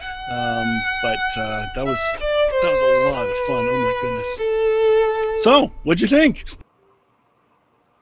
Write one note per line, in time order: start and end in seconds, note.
0.00 1.85 F#5
1.85 2.16 E5
2.20 2.51 D5
2.51 3.12 C5
3.13 4.37 B4
4.37 5.61 A4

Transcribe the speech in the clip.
Um, but uh, that was that was a lot of fun. Oh my goodness. So, what'd you think?